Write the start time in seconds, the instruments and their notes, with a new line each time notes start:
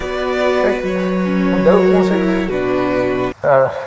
0.00 cello B3, viola F#4, violin B4 D5
0.83 cello F#3, violin C#5
1.24 viola C#4
1.66 viola F#4, violin A#4
2.09 viola E4
2.48 cello B2, viola D4, violin F#4 B4